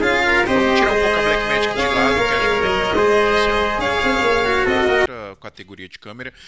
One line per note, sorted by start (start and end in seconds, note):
0.00 0.44 C#4
0.00 0.45 F4
0.00 0.22 G#4
0.00 0.45 F5
0.25 0.47 A#4
0.46 0.87 C4
0.46 0.88 G4
0.46 1.76 C5
0.46 1.74 D#5
0.87 1.74 G#3
0.87 2.18 G#4
1.74 1.93 C#4
1.74 2.95 C#5
1.74 2.61 F5
1.93 2.15 C4
2.17 2.38 A#3
2.17 2.94 A#4
2.39 2.61 G#3
2.62 2.93 F#3
2.62 3.80 D#5
2.93 3.78 G#3
2.93 4.44 G#4
2.93 3.80 C5
3.78 3.99 C#4
3.78 4.65 C#5
3.78 4.66 F5
4.03 4.21 C4
4.21 4.64 A#3
4.44 5.06 F#4
4.65 4.86 C4
4.65 4.86 A4
4.65 5.06 D#5
4.86 5.06 A#3
4.86 5.06 A#4